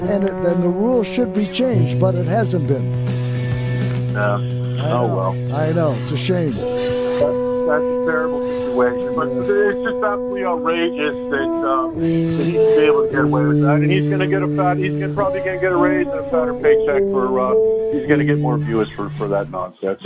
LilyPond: \new Staff \with { instrumentName = "tuba" } { \time 4/4 \tempo 4 = 103 fis2. b,4~ | b,1~ | b,2.~ b,16 b8.~ | b1~ |
b2.~ b8 e'8~ | e'8 e4 a4 d4.~ | d2 cis'4 d'8 cis'8 | b8 a8 g4 a4 d4 | }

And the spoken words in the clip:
and it, then the rules should be changed, but it hasn't been. Yeah. Oh well. I know. It's a shame that's a terrible situation. But yeah. it's just absolutely outrageous that uh, that he should be able to get away with that, and he's going to get a fat. He's gonna, probably going to get a raise and a fatter paycheck for. Uh, he's going to get more viewers for for that nonsense.